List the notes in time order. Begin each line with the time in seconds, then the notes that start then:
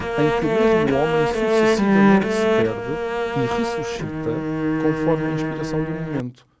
0.00 A#3
0.42 A3
0.90 A#3
1.34 A3
1.77 G3
2.23 A3
2.65 A#3
4.00 D#3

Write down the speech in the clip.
em que o mesmo homem sucessivamente se perde e ressuscita conforme a inspiração do momento.